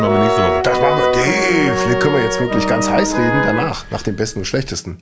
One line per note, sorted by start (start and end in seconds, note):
0.00 0.61 A#3
0.00 2.47 F#4
0.00 0.64 C#5
0.00 0.64 E5
0.64 1.24 B3
0.64 1.25 B4
0.64 1.24 D#5
1.24 2.46 F#3
1.24 3.09 A#4
1.24 2.46 C#5
2.46 3.07 G3
2.46 3.69 D#4
2.46 3.08 D#5
3.07 3.69 G#3
3.07 3.73 G#4
3.07 3.73 B4